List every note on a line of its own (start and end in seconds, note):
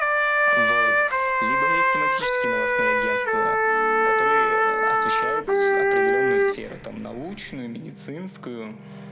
0.00 1.09 D5
1.11 2.20 C5
2.21 3.26 B4
3.26 5.44 A4
5.47 6.57 G4